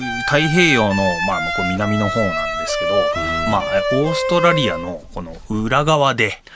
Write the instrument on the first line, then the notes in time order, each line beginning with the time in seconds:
violin
0.00 G5
0.89 A5
1.31 F5
1.80 E5
2.68 D5
3.13 E5
3.59 D5
4.04 C5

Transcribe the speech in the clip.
太平洋の、まあ、こう南の方なんですけど、うん、まあ、オーストラリアのこの裏側で、